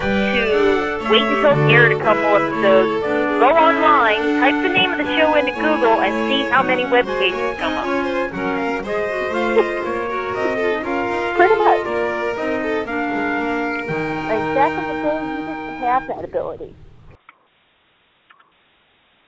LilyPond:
<<
  \new Staff \with { instrumentName = "trumpet" } { \time 4/4 \tempo 4 = 119 g''4 fis''4 e''4 d''4 | e''4 cis''4 d''4 e''4 | fis''2 gis''2~ | gis''4 fis''4 gis''2~ |
gis''8 fis''8 f''8 dis''4 f''8 dis''8 cis''8~ | cis''8 dis''4 f''4. dis''8 d''8~ | d''8 dis''4 f''2 g''8~ | g''1 | }
  \new Staff \with { instrumentName = "violin" } { \time 4/4 d''2 cis''4 a'4 | b'4 a'4. gis'8 a'4~ | a'2 b'4 cis''4~ | cis''2 c''8 cis''8 dis''8 cis''8 |
c''8 ais'4 c''2~ c''8 | ais'4 a'8 ais'4 a'4 ais'8~ | ais'4 a'8 ais'2~ ais'8~ | ais'1 | }
  \new Staff \with { instrumentName = "clarinet" } { \time 4/4 b'4 a'4. g'8 fis'4 | e'2 d'4 e'4 | d'2. e'4~ | e'4 dis'8 cis'8 fis'4 dis'8 f'8~ |
f'8 cis'4 gis'8 fis'8 f'4. | fis'4 f'16 dis'16 f'2~ f'8~ | f'8 dis'4 d'2 dis'8~ | dis'1 | }
  \new Staff \with { instrumentName = "double bass" } { \time 4/4 g4 d'4 a4 d4 | gis4 a4 b4 cis'4 | d'2 b4 a8 gis8 | a4 fis4 gis8 ais8 c'8 cis'8~ |
cis'8 fis4 gis4 a4 ais8~ | ais8 c'4 cis'8 dis'8 f'4 ais8~ | ais8 c'4 ais8 gis8 ais4 dis8~ | dis1 | }
>>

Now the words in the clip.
to wait until it's aired a couple episodes, go online, type the name of the show into Google, and see how many web pages come up. pretty much. I mean, back in the day, you didn't have that ability.